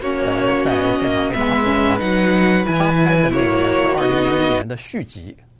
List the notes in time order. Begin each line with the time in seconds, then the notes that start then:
0.00 A#3 C#4 F#4 C#5
0.67 B3 D#5
0.99 A#3
1.32 G#3 B3 B4 E5
1.64 C#4
1.98 F#3 D#4 F#5
2.64 E3 E4 G#5
3.31 A#3 F#4 C#5
3.96 B3 D#4 D#5